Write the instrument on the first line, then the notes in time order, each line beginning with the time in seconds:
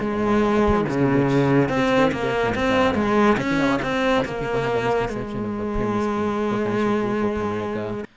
cello
0.00 G#3
0.88 C#3
1.69 C4
2.11 A#3
2.55 C4
2.94 G#3
3.37 C#4
3.82 C4
4.25 A#3
5.09 G#3